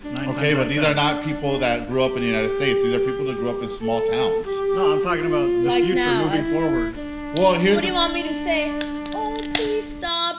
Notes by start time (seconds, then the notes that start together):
0.03 D4
1.89 G4
3.80 A4
4.44 G4
5.06 F4
6.30 E4
6.95 D4